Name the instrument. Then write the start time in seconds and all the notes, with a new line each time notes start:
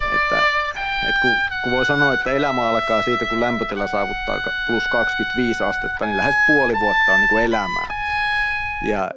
oboe
0.00 D5
0.75 G5
1.50 F#5
2.25 E5
3.75 F#5
6.01 G#5
6.73 A5
7.50 B5
7.89 G#5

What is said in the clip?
että, että kun, kun voi sanoa, että elämä alkaa siitä, kun lämpötila saavuttaa plus 25 astetta, niin lähes puoli vuotta on niin kuin elämää. Ja,